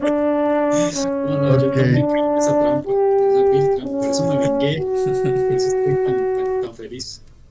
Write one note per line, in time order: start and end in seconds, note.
0.00 0.93 D4
0.93 1.88 C#4
1.92 2.84 D4
2.84 3.79 G4
3.83 4.76 C#4
4.76 6.66 F#4